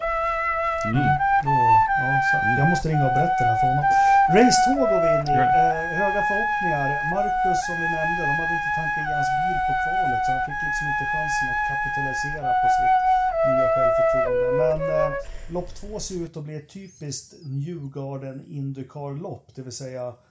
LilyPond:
\new Staff \with { instrumentName = "flute" } { \time 4/4 \tempo 4 = 126 e''2 fis''8 g''8 a''4 | g''2 fis''2 | g''4 fis''4 e''4 fis''4 | gis''2. fis''4 |
gis''2. fis''4~ | fis''2 gis''2~ | gis''2 fis''2 | e''2 b'4 cis''4 | }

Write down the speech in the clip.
Mm. Då, ja, så Jag måste ringa och berätta det här för honom. Race 2 går vi in i. Eh, höga förhoppningar. Marcus, som vi nämnde, de hade inte tankat i hans bil på kvalet, så han fick liksom inte chansen att kapitalisera på sitt nya självförtroende. Men eh, lopp 2 ser ut att bli ett typiskt Newgarden Indycar-lopp, det vill säga